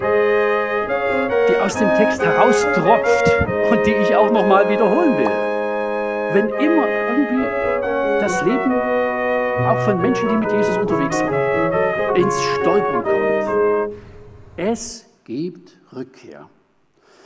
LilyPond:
<<
  \new Staff \with { instrumentName = "trumpet" } { \time 4/4 \tempo 4 = 138 dis''2 f''4 fis''4 | gis''4 fis''4 f''8 dis''8 f''4 | dis''2 gis''2~ | gis''2. dis''4~ |
dis''4 e''4 fis''4. e''8 | dis''2. cis''4 | b'4 cis''8 dis''8 e''4 dis''4 | cis''2 dis''4 c''4 | }
  \new Staff \with { instrumentName = "horn" } { \time 4/4 c''2 cis''2 | dis''4 c''4 cis''2 | c''1~ | c''1~ |
c''4 cis''2 b'8 ais'8 | b'2. ais'4 | gis'4. c''8 cis''4. c''8 | gis'2 ais'4 gis'4 | }
  \new Staff \with { instrumentName = "trombone" } { \time 4/4 gis'2. ais'4 | dis'4 gis'2 ais'4 | dis'1~ | dis'2. gis'4~ |
gis'2 cis'4 fis'4~ | fis'2.~ fis'8 e'8 | dis'4 e'8 fis'8 gis'4 a'8 gis'16 fis'16 | f'4 fis'8. f'16 dis'2 | }
  \new Staff \with { instrumentName = "tuba" } { \time 4/4 gis2 cis'8 c'8 ais4 | c'4 gis4 cis'4 ais4 | gis1~ | gis1~ |
gis4 cis'8 b8 ais8 gis8 fis4 | b2 b,4 fis4 | gis8 fis8 e8 dis8 cis8 e8 fis8 gis8 | cis4 cis'4 g4 gis4 | }
>>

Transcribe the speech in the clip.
die aus dem Text heraustropft und die ich auch nochmal wiederholen will. Wenn immer irgendwie das Leben auch von Menschen, die mit Jesus unterwegs waren, ins Stolpern kommt, es gibt Rückkehr.